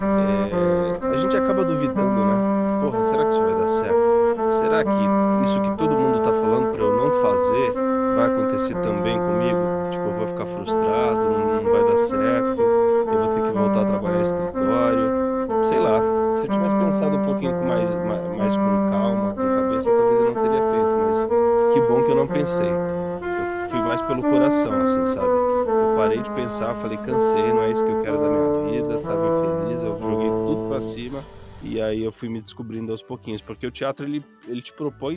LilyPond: \new Staff \with { instrumentName = "bassoon" } { \time 4/4 \tempo 4 = 62 g8 f8 c'4 g4 a4 | ais8 a8 g4 a4 b4 | c'4 f2 a4 | ais8 c'8 ais8 a8 g8 f8 c'4 |
a4 g4 f4 g4 | c'8 ais8 a4 ais4 f4 | f'8 e'8 d'8 c'8 b8 a8 gis4 | a4 d4 e4 a,4 | }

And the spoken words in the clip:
é, a gente acaba duvidando, né? Porra, será que isso vai dar certo? Será que isso que todo mundo tá falando para eu não fazer vai acontecer também comigo? Tipo, eu vou ficar frustrado, não, não vai dar certo, eu vou ter que voltar a trabalhar em escritório. Sei lá. Se eu tivesse pensado um pouquinho com mais, mais, mais com calma, com cabeça, talvez eu não teria feito, mas que bom que eu não pensei. Eu fui mais pelo coração, assim, sabe? Eu parei de pensar, falei, cansei, não é isso que eu quero da minha vida, tava infeliz, eu joguei tudo para cima e aí eu fui me descobrindo aos pouquinhos, porque o teatro ele, ele te propõe